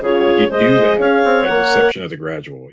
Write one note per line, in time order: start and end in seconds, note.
0.00 0.48 C#3
0.00 0.49 F4
0.00 0.48 G#4
0.00 0.50 C#5
0.48 0.98 G#3
0.48 1.45 G#4
0.48 0.96 C5
0.48 0.98 D#5
0.98 1.22 C#4
0.98 1.92 C#5
0.98 1.44 F5
1.24 1.48 C4
1.44 1.92 A#3
1.44 1.92 A#4
1.44 1.92 F#5